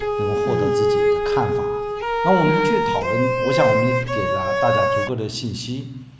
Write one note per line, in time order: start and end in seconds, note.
0.00 2.01 G#4
2.01 3.02 A#4
3.02 4.04 C5
4.07 5.08 C#5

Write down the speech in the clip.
能够获得自己的看法。那我们不去讨论，我想我们给了大家足够的信息，